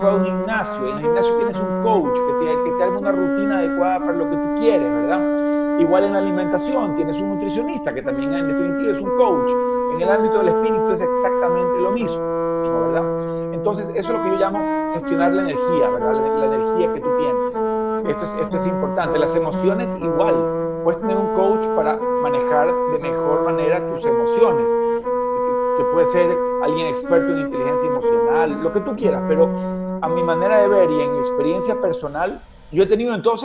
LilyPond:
\new Staff \with { instrumentName = "bassoon" } { \time 4/4 \tempo 4 = 60 fis8 gis8 ais8 fis8 b4 cis'4 | d'1 | cis'4 b4 a4 b4 | e2 e'8 dis'8 cis'8 b8 |
a4 b8 a8 gis8 fis8 e8 fis8 | e4 a4 b4 e4 | ais4 b2 cis'8 b8 | ais8 gis8 fis4 b2 | }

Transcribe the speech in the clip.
va a un gimnasio, en el gimnasio tienes un coach que te, que te arma una rutina adecuada para lo que tú quieres, ¿verdad? Igual en la alimentación, tienes un nutricionista que también en definitiva es un coach. En el ámbito del espíritu es exactamente lo mismo. ¿verdad? Entonces, eso es lo que yo llamo gestionar la energía, ¿verdad? La, energía que tú tienes. Esto es, esto es importante. Las emociones igual. Puedes tener un coach para manejar de mejor manera tus emociones, que, puede ser alguien experto en inteligencia emocional, lo que tú quieras, pero a mi manera de ver y en mi experiencia personal, yo he tenido en todos